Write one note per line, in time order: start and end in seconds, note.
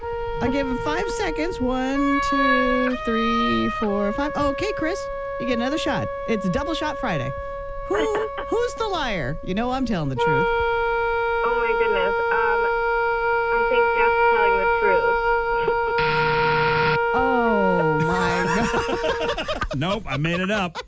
0.00 1.93 A#4
1.93 2.90 C#5
2.91 3.87 D#5
3.87 10.16 C#5
10.16 19.35 A#4